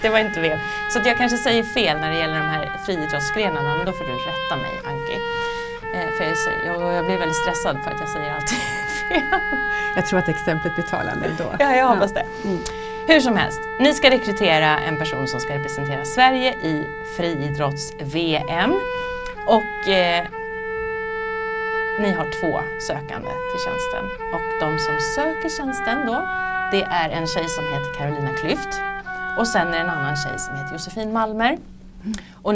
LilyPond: \new Staff \with { instrumentName = "oboe" } { \time 4/4 \tempo 4 = 62 gis'2 g'4 gis'8 ais'8 | c''4 ais'4 a'4 ais'4 | gis'1 | a'1~ |
a'2. b'4 | gis'4 a'2. | b'4 a'4. g'8 fis'4 | b'4 a'8 g'8 fis'2 | }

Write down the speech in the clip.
det var inte VM. Så jag kanske säger fel när det gäller de här friidrottsgrenarna, men då får du rätta mig Anki. Eh, för jag, jag, jag blir väldigt stressad för att jag säger alltid fel. Jag tror att exemplet blir talande ändå. Ja, jag hoppas det. Mm. Hur som helst, ni ska rekrytera en person som ska representera Sverige i friidrotts-VM. Och eh, ni har två sökande till tjänsten. Och de som söker tjänsten då, det är en tjej som heter Carolina Klüft. Och sen är det en annan tjej som heter Josefin Malmer. Och